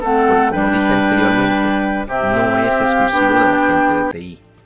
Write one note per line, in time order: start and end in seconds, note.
0.00 0.54 A3
0.00 0.52 C4
0.00 0.51 A4
0.00 0.51 F#5
0.51 2.06 G3
0.51 2.07 D4
0.51 2.06 B4
0.51 2.06 G5
2.06 2.58 C3
2.06 3.10 C4
2.06 4.11 G4
2.06 2.83 E5
2.61 3.12 C4
2.83 3.09 F5
3.11 4.11 B3
3.11 4.11 D4
3.11 4.11 G5